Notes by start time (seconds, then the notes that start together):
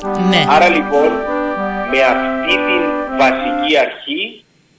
0.00 G3 B3 D4 G4
0.61 G4 D5
0.92 A3 C4
1.24 B3 D4
1.55 G3 B3
1.86 C4 E5
2.46 B3 D4 D5
3.06 C4 E5
3.38 D4 F5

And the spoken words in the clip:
Ναι. Άρα λοιπόν, με αυτή την βασική αρχή,